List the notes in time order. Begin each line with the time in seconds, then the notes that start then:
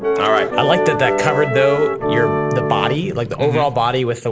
0.00 A3 C#4 A4 F#5
0.23 G4 E5
0.47 B3 D4 F#4 D5
0.74 A3
0.99 G3 B4 E5
1.49 A3 C#4 A4
1.75 G4
1.97 D3 A3 F#4 D5